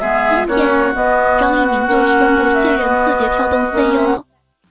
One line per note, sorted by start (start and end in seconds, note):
0.00 0.46 G#3
0.00 0.46 B3
0.00 0.47 G#4
0.00 0.46 E5
0.47 0.93 A#3
0.47 0.93 C#4
0.47 4.16 F#4
0.47 0.93 C#5
0.93 1.85 B3
0.93 1.87 B3
0.93 1.41 D#5
1.41 2.54 F#5
1.87 2.79 A#3
1.87 2.79 C#4
2.54 2.77 E5
2.77 3.72 B3
2.77 3.71 B3
2.77 3.92 D#5
3.71 4.17 A#3
3.71 4.17 C#4
3.95 4.05 E5
4.05 4.17 F#5